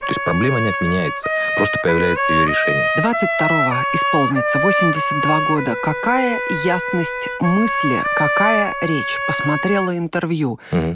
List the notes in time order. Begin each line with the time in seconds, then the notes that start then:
0.01 C#5
1.22 D#5
1.86 B4
2.16 C#5
2.46 D#5
3.12 E5
3.70 C#5
4.34 D5
4.94 C#5
5.57 B4
7.42 C#5
8.03 D5
8.64 C#5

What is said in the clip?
То есть проблема не отменяется, просто появляется ее решение. 22-го исполнится 82 года. Какая ясность мысли, какая речь? Посмотрела интервью угу.